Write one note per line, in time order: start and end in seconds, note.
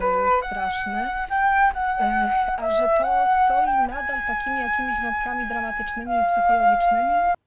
0.00 0.41 B4
0.41 1.27 F#5
1.29 1.72 G5
1.73 2.59 F#5
2.60 3.03 E5
3.03 3.66 F#5
3.66 3.87 G5
3.90 6.06 G#5
6.06 7.35 F5